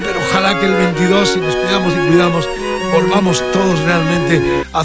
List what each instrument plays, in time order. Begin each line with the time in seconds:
0.00 cello A#3, viola A#4, violin C#5 F#5
0.21 cello C4
0.43 cello C#4, viola G#4, violin F5
0.68 cello D4, violin B4
0.91 cello D#4, viola F#4, violin A#4 F#5
1.18 cello C#4
1.40 cello B3, violin D#5 G#5
1.84 cello C#4, viola F4, violin C#5
2.10 cello B3
2.32 cello A#3, viola F#4, violin A#5
2.57 cello G#3, violin B4
2.79 cello F#3, violin C#5
3.00 violin A#4
3.24 cello B3, violin D#5 G#5
3.68 cello C#4, violin C#5
3.96 viola D#4
4.17 cello C#3, viola F4
4.43 violin B4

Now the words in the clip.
Pero ojalá que el 22, si nos cuidamos y cuidamos, volvamos todos realmente a